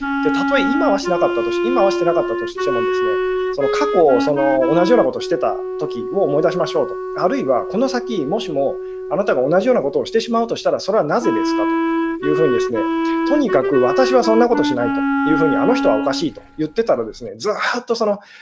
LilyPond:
\new Staff \with { instrumentName = "clarinet" } { \time 4/4 \tempo 4 = 118 cis'2 f'2~ | f'4 fis'2 gis'4 | cis'8 dis'8 e'4 fis'2~ | fis'1~ |
fis'1~ | fis'2 e'2 | fis'4 e'4. fis'16 g'16 fis'4 | e'8 d'8 cis'2. | }